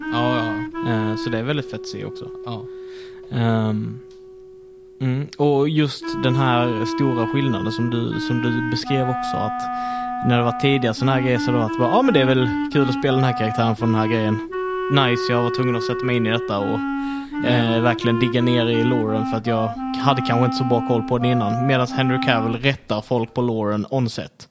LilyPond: \new Staff \with { instrumentName = "clarinet" } { \time 4/4 \tempo 4 = 85 dis'4 e'4 fis'2~ | fis'1~ | fis'8 e'2. dis'8~ | dis'8 b2. cis'8 |
d'8 e'8 cis'8 d'8 cis'8 b4 e'8~ | e'8 fis'2. cis'8~ | cis'8 d'8 e'8 f'8 e'8 d'8 c'8 ais8 | c'2 ais4 c'4 | }